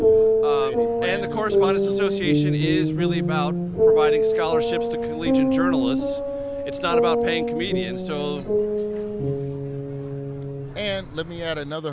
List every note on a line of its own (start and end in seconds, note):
0.00 0.73 A3
0.73 1.48 A#3
1.50 2.23 G3
2.23 2.59 D3
2.59 2.97 D#3
2.97 3.72 F3
3.77 4.49 A3
4.49 5.24 A#3
5.25 5.98 C4
5.98 6.90 C#4
6.90 7.65 A#3
7.69 8.44 F#3
8.46 9.19 G#3
9.19 10.69 C#3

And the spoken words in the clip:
Um, and the Correspondence custom- Association is really about providing scholarships to collegiate journalists. It's not about paying comedians. So, And let me add another